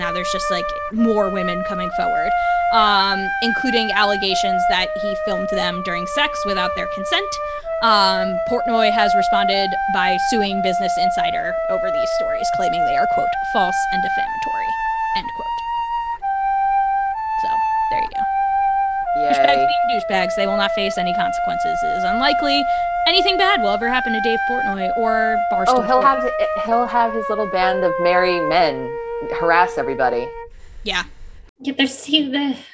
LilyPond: \new Staff \with { instrumentName = "flute" } { \time 4/4 \tempo 4 = 63 d''4 dis''4 f''4 g''4~ | g''8 f''8 dis''4 d''2 | e''4 f''4 g''4 f''4 | e''4 f''4 g''4 a''4 |
ais''4 g''4 a''4 g''4 | f''4 e''4 f''2~ | f''4 g''4 f''4 dis''4 | cis''4 c''4 ais'2 | }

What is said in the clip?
now there's just like more women coming forward, um, including allegations that he filmed them during sex without their consent. Um, Portnoy has responded by suing Business Insider over these stories, claiming they are, quote, false and defamatory, end quote. So there you go. Douchebags being douchebags, they will not face any consequences. It is unlikely anything bad will ever happen to Dave Portnoy or Barstool. Oh, he'll Sports. have he'll have his little band of merry men harass everybody. yeah. Yeah, there's he, the,